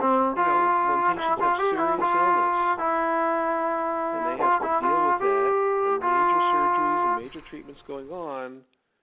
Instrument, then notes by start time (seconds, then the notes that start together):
trombone
0.00 C4
0.36 F4
1.17 E4
1.40 F4
1.58 G4
1.78 E4
2.00 F4
2.78 E4
4.41 F4
4.62 E4
4.82 F4
5.20 G4
6.01 F4